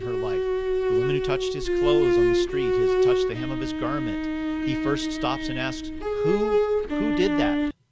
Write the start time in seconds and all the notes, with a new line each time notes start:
0.00 F#4
1.64 F4
2.48 F#4
3.33 D#4
6.01 G#4
6.89 D4